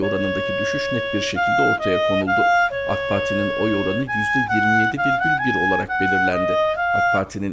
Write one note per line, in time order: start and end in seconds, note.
0.01 1.35 C#5
1.35 1.78 F5
1.78 2.23 D#5
2.26 2.70 F5
2.70 4.05 C#5
4.07 4.48 G#5
4.48 4.93 F#5
4.96 5.19 F5
5.19 5.38 F#5
5.38 5.83 G#5
5.87 6.32 F#5
6.32 6.76 D#5
6.76 7.21 F5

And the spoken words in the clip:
oranındaki düşüş net bir şekilde ortaya konuldu. AK Parti'nin oy oranı %27,1 olarak belirlendi. AK Parti'nin